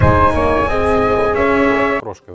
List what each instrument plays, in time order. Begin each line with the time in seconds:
0.00 double bass G#3, horn D#4, flute C5, trumpet G#5
0.33 double bass A#3, flute C#5
0.66 double bass C4, horn G#4, flute D#5
1.33 double bass C#4, flute C#5, trumpet E5